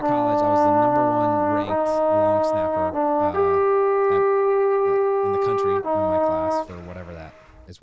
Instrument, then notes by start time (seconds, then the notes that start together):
trombone
0.00 D4
1.68 D#4
2.92 D4
3.33 G4
5.83 D#4